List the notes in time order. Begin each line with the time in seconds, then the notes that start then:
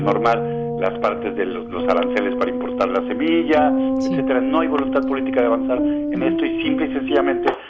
0.00 A#3
1.75 B3
3.53 C4
5.75 D4
6.20 E4
6.64 C4
7.08 F4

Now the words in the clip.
normar las partes de los, aranceles para importar la semilla, etcétera. No hay voluntad política de avanzar en esto y simple y sencillamente